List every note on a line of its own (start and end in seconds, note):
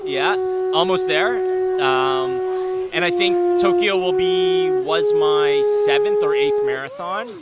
0.00 2.90 F#4
2.93 3.89 F4
3.89 4.84 F#4
4.84 6.78 G#4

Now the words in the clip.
Yeah, almost there. Um, and I think Tokyo will be was my seventh or eighth marathon.